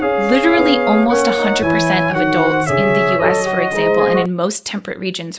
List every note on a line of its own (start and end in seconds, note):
0.00 0.54 C#4
0.00 1.07 G#4
0.00 2.38 C#5
0.00 1.07 F5
0.57 1.07 B3
1.07 1.60 A#3
1.07 1.36 C#4
1.07 1.62 F#5
1.37 1.62 D#4
1.61 2.12 E3
1.61 2.14 E4
1.61 2.14 G#5
2.12 2.65 D#3
2.12 2.67 F#4
2.12 2.66 F#5
2.38 2.65 C5
2.65 3.21 C#3
2.65 3.20 G#4
2.65 3.71 C#5
2.65 3.19 E5
3.19 3.72 F#3
3.19 3.45 A4
3.19 4.25 D#5
3.45 3.71 F#4
3.72 4.25 G#3
3.72 3.98 D#4
3.72 4.26 C5
3.98 4.11 G#4
4.13 4.26 F#4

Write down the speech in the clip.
literally almost 100% of adults in the US, for example, and in most temperate regions